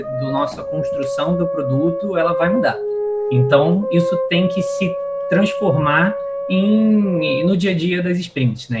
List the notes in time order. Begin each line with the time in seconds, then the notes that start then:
0.00 D#5
0.56 C#5
2.17 C5
2.70 G#4
3.79 C5
4.31 C#5
7.02 C5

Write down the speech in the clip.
nossa construção do produto, ela vai mudar. Então, isso tem que se transformar em, no dia a dia das sprints, né?